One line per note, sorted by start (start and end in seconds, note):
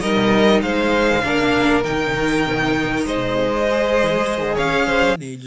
0.00 0.62 G3
0.00 1.22 D#4
0.00 0.61 A#4
0.00 0.61 D#5
0.61 1.22 G#3
0.61 1.24 C5
0.61 1.83 F5
1.23 1.84 A#3
1.23 1.83 D4
1.23 3.06 A#4
1.83 3.05 D#3
1.83 3.65 D#4
1.83 3.05 G5
3.05 4.56 G#3
3.05 4.55 C5
3.05 4.57 D#5
3.69 5.16 G#4
4.55 5.16 C#4
4.55 4.85 C#5
4.55 5.16 F5
4.86 5.16 C5